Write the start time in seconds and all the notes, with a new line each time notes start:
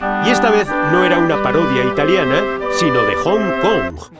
0.00 G3 B3 D4 G4
0.64 B3 D4 G4 D5
1.28 G3 G4 B4
1.94 C4 C5 E5
2.60 B3 D5
3.25 C4 C5 E5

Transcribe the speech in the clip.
Y esta vez no era una parodia italiana, sino de Hong Kong.